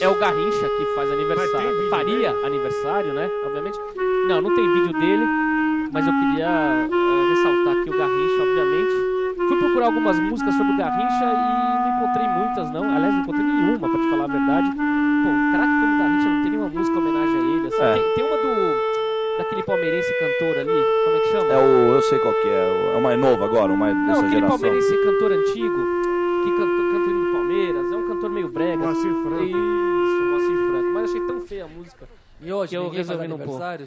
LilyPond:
\new Staff \with { instrumentName = "clarinet" } { \time 4/4 \tempo 4 = 61 gis'1 | fis'8 f'8 dis'4 cis'8 dis'8 f'4 | fis'4. f'8 dis'8 cis'8 b4~ | b4 cis'8 d'8 e'8 cis'8 d'4~ |
d'4 e'4 a'2 | b'4 a'2. | d'4 g'4 f'2~ | f'4 e'4 f'2 | }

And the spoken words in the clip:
É o Garrincha que faz Mas aniversário. tem vídeo Faria dele? aniversário, né? Obviamente. Não, não tem vídeo dele, mas eu queria ah, ressaltar aqui o Garrincha, obviamente. Fui procurar algumas músicas sobre o Garrincha e não encontrei muitas, não. Aliás, não encontrei nenhuma, pra te falar a verdade. Pô, um craque como o Garrincha não tem nenhuma música em homenagem a ele. assim. É. Tem, tem uma do. Daquele palmeirense cantor ali, como é que chama? É o. Eu sei qual que é. o- É uma nova agora, uma não, dessa aquele geração. palmeirense cantor antigo, que cantou, cantou hino do Palmeiras, é um cantor meio brega. Moacir Franco. Isso, Moacir Franco. Mas achei tão feia a música. E hoje, Que eu resolvi não pôr.